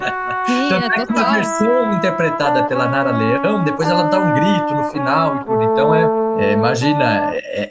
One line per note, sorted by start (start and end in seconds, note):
0.00 1.08 F#4
1.09 2.43 E4
2.43 2.70 D4
2.72 3.81 C#4
3.83 4.92 D4
4.93 5.45 C#4
5.45 6.80 A3
6.80 7.34 D4